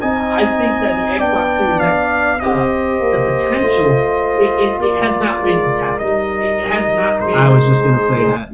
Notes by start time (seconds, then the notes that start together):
0.00 C4 D#4 D#5 G#5
1.18 B3 D4 D5 G5
1.79 F5
2.39 C4 G4 C5 D#5
2.99 A#3
3.60 A3 F4
4.78 A#3 A#4 D5
5.40 G#3
5.98 G3 D#4 D#5
7.20 G#3 C5
7.79 G#4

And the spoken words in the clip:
I think that the Xbox Series X, uh, the potential, it, it, it has not been tapped yet. It has not been. I was just gonna say Yeah. that.